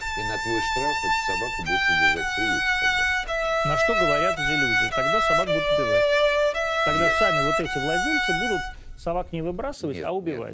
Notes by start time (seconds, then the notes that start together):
0.00 A5
1.66 G5
2.16 F#5
3.27 E5
4.36 F#5
4.91 E5
5.46 D5
6.54 E5
7.65 F#5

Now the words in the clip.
И на твой штраф эту собаку будут содержать в приюте тогда. На что говорят эти люди? Тогда собак будут убивать. Тогда нет. сами вот эти владельцы будут собак не выбрасывать, нет, а убивать.